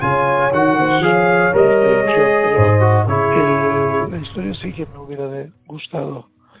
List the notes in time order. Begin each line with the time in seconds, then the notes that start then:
0.00 C#3 F4 C#5 G#5
0.52 D#3 F#4 F#5
0.78 C5
0.99 F3 G#4 C#5 F5
1.52 G3 A#4 D#5
2.02 G#3 G#4
2.55 G#2 C5
2.80 F#4
3.07 C#3 E4 G#4 C#5